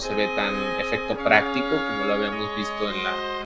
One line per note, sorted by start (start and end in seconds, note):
0.00 1.13 C4
0.00 2.88 G#4
0.00 1.16 D#5
0.00 1.19 G#5
1.13 2.28 C#4
1.13 2.89 C#5
1.13 2.31 F5
2.31 3.45 G#3
2.31 3.45 D#5
2.88 3.45 F#4
2.88 3.45 C5